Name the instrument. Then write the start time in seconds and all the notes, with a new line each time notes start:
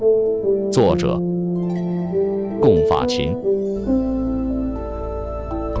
tuba
0.00 A3
0.42 G3
0.86 F3
2.10 G3
2.58 A3
3.00 B3
3.42 G3
3.86 C4